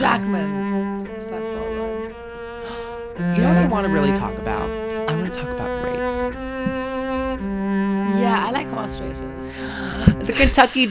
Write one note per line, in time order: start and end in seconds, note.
0.00 1.05 G3
1.07 2.10 A3
2.10 3.15 A#3
3.18 3.69 F3
3.69 4.21 G3
4.21 5.26 A3
5.27 6.33 B3
6.33 7.38 C4
7.38 8.43 G3
8.43 10.53 C3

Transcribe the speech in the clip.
Jackman. Step forward. You know what I want to really talk about? I want to talk about race. Yeah, I like horse races. The Kentucky